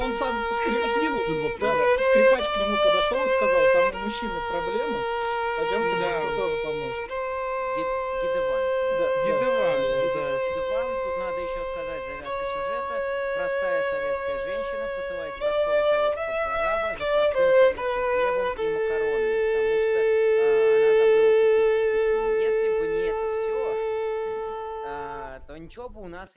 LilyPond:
\new Staff \with { instrumentName = "violin" } { \time 4/4 \tempo 4 = 76 ais'2 b'8 c''8 d''4 | c''4 ais'2.~ | ais'4 c''2.~ | c''2.~ c''8 cis''8~ |
cis''2.~ cis''8 d''8~ | d''8 e''4 d''8 c''8 b'4 a'8~ | a'1~ | a'1 | }